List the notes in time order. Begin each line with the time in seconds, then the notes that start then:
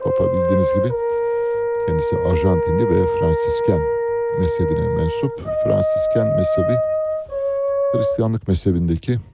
0.00 C5
0.89 A#4
5.45 D#5
7.29 C#5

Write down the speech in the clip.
Papa bildiğiniz gibi kendisi Arjantinli ve Fransisken mezhebine mensup. Fransisken mezhebi Hristiyanlık mezhebindeki